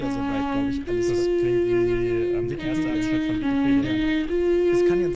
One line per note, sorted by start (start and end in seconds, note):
0.00 0.84 C#4
0.86 2.58 F4
2.58 3.42 D#4
3.42 3.84 C#4
3.84 4.26 D#4
4.29 5.15 F4